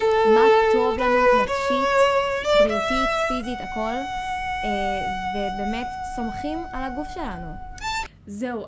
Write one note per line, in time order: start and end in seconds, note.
0.00 0.97 A4
0.98 1.46 B4
1.47 2.43 C#5
2.43 2.68 D5
2.69 3.42 E5
3.42 7.80 F#5
7.80 8.04 A5